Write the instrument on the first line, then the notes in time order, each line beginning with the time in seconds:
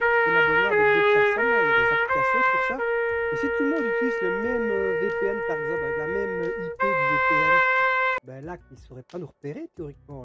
trumpet
0.00 A#4
0.70 G#4
1.37 A#4
2.08 C5
2.77 A#4
6.79 C5